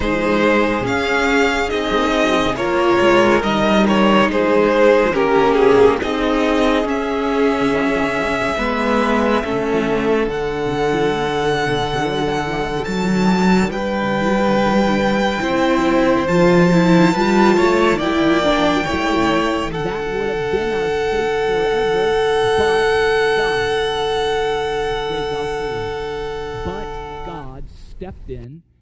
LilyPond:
<<
  \new Staff \with { instrumentName = "violin" } { \time 4/4 \tempo 4 = 70 c''4 f''4 dis''4 cis''4 | dis''8 cis''8 c''4 ais'8 gis'8 dis''4 | e''1 | fis''2. a''4 |
g''2. a''4~ | a''4 g''2 fis''4~ | fis''1~ | fis''1 | }
  \new Staff \with { instrumentName = "violin" } { \time 4/4 gis'2. ais'4~ | ais'4 gis'4 g'4 gis'4~ | gis'2 b'4 a'4~ | a'1 |
b'2 c''2 | b'8 cis''8 d''4 cis''4 a'4~ | a'1~ | a'1 | }
  \new Staff \with { instrumentName = "viola" } { \time 4/4 dis'4 cis'4 dis'4 f'4 | dis'2 cis'4 dis'4 | cis'2 b4 cis'4 | d'1~ |
d'2 e'4 f'8 e'8 | f'4 e'8 d'8 e'4 d'4~ | d'1~ | d'1 | }
  \new Staff \with { instrumentName = "cello" } { \time 4/4 gis4 cis'4 c'4 ais8 gis8 | g4 gis4 ais4 c'4 | cis'2 gis4 a4 | d2. fis4 |
g2 c'4 f4 | g8 a8 ais4 a4 d4~ | d1~ | d1 | }
>>